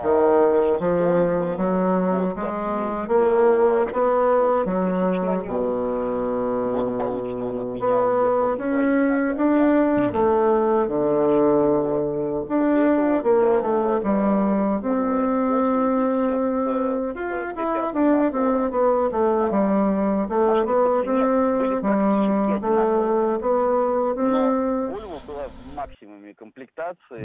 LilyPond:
\new Staff \with { instrumentName = "bassoon" } { \time 4/4 \tempo 4 = 77 dis4 f4 fis4 gis4 | ais4 b4 fis4 b,4~ | b,2 b4 cis'4 | d'4 a4 d2 |
d'4 ais8 a8 g4 c'4~ | c'2 f'8 e'8 d'8 c'8 | b8 a8 g4 a8 b8 c'4 | g4 a4 b4 c'4 | }